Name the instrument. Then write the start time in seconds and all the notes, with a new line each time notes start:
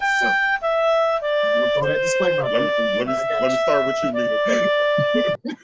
clarinet
0.00 G5
0.61 E5
1.21 D5
1.82 C5
2.42 D5
3.06 E5
4.13 D5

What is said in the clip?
So we'll throw that disclaimer out Let there me let me I got let me start with you, Nita. Thank you.